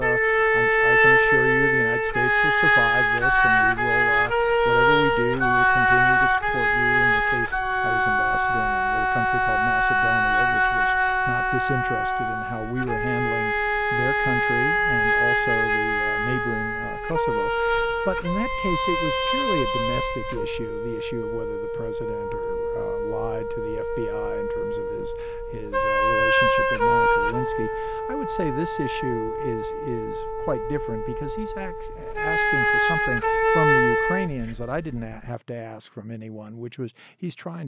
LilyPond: \new Staff \with { instrumentName = "oboe" } { \time 4/4 \tempo 4 = 56 a'2 gis'4 fis'8 gis'8 | ais'4 fis'4 gis'4 fis'4~ | fis'1 | gis'1 |
ais'4 c''2 ais'4~ | ais'1 | c''4 ais'8 a'2~ a'8~ | a'2 gis'4 a'4 | }